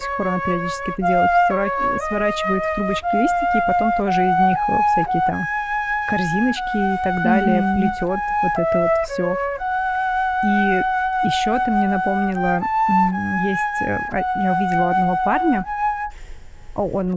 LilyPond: \new Staff \with { instrumentName = "flute" } { \time 4/4 \tempo 4 = 119 cis''2 f''4 cis''4 | dis''2 f''2 | fis''4 gis''4 fis''8 gis''4.~ | gis''4 fis''2. |
gis''4 e''4 cis''4 fis''4~ | fis''1~ | fis''8 g''8 a''4 gis''2 | fis''2. gis''4 | }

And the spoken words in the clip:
сих пор она периодически это делает, сворачивает в трубочки листики, и потом тоже из них э, всякие там корзиночки и так далее mm-hmm. плетет вот это вот все. И еще ты мне напомнила, есть, э, а, я увидела одного парня, он